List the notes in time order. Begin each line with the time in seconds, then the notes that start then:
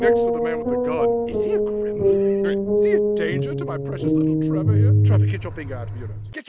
0.00 A#3
0.64 B3
0.97 A#3
1.32 G#3
1.99 G3
2.65 G#3
3.30 C#3
4.02 D#3
4.64 G#2